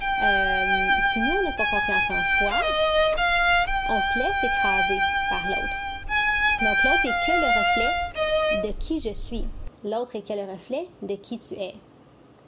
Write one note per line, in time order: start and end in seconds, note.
0.00 1.57 G5
1.57 2.10 G#5
2.10 2.49 G5
2.50 2.61 F5
2.61 3.14 D#5
3.17 3.66 F5
3.66 6.03 G5
6.08 6.58 G#5
6.58 7.06 G5
7.06 8.11 F5
8.15 8.67 D#5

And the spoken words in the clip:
euh, si nous, on n'a pas confiance en soi, on se laisse écraser l'autre. Donc l'autre est que le reflet de qui je suis. L'autre est que le reflet de qui tu es.